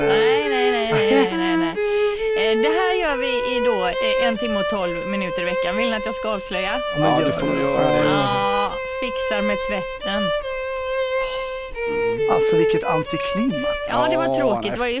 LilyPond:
\new Staff \with { instrumentName = "violin" } { \time 4/4 \tempo 4 = 138 a'4 gis'4 a'4 e'4 | gis'4 a'2 b'4~ | b'4 c''4 d''4 c''4~ | c''2. d''4~ |
d''4 c''2 b'4 | c''2. d''4 | c''2. ais'4 | a'4. b'8 cis''4 d''4 | }